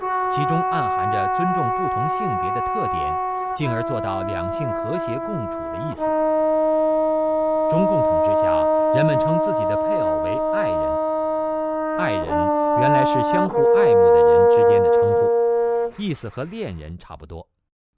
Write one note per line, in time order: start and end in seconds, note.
0.00 3.60 F#4
3.60 5.97 E4
5.97 12.27 D#4
12.28 13.48 D4
13.51 15.91 A#3